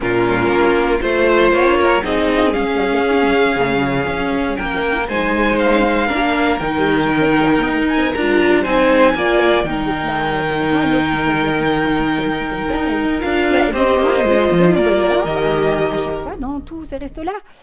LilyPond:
<<
  \new Staff \with { instrumentName = "violin" } { \time 4/4 \tempo 4 = 118 ais'2 c''4 cis''4 | dis''4 f''2.~ | f''4 g''4 gis''4 f''4~ | f''4 g''2~ g''8 gis''8 |
ais''4 gis''2 g''4~ | g''1~ | g''2 f''4 dis''4~ | dis''4 d''4 dis''2 | }
  \new Staff \with { instrumentName = "violin" } { \time 4/4 f'2 c''4. ais'8 | gis'1~ | gis'4 ais'4 c''2 | ais'1~ |
ais'4 c''4 d''4 ais'4~ | ais'1~ | ais'2. c''4~ | c''4 ais'2. | }
  \new Staff \with { instrumentName = "viola" } { \time 4/4 cis'2 f'2 | dis'4 cis'2.~ | cis'2 dis'2 | d'4 dis'2. |
f'4 dis'4 f'4 dis'4~ | dis'1~ | dis'2 f'4 g'4 | f'2 g'2 | }
  \new Staff \with { instrumentName = "cello" } { \time 4/4 ais,4 ais4 a4 ais4 | c'4 cis'2 cis4 | cis'4 ais4 gis2 | ais4 dis2 dis'4 |
d'4 c'4 ais4 dis4~ | dis1~ | dis4 dis'4 d'4 c'8 ais8 | gis8 f8 ais4 dis2 | }
>>